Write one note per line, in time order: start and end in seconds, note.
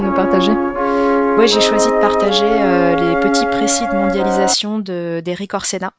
0.00 0.73 C#3
0.00 0.74 C#4
0.00 0.75 F4
0.00 1.52 C#5
0.73 1.49 C#4
0.73 1.49 F4
0.73 3.78 G#4
1.49 2.27 C4
1.49 2.25 D#4
1.49 2.26 D#5
2.26 4.17 C#4
2.26 4.54 C#4
2.26 4.16 F5
3.78 4.15 C#5
4.15 4.54 D#4
4.15 4.53 C5
4.15 4.54 F#5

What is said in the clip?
nous partager? Oui, j'ai choisi de partager euh, les petits précis de mondialisation d'Eric Orsena.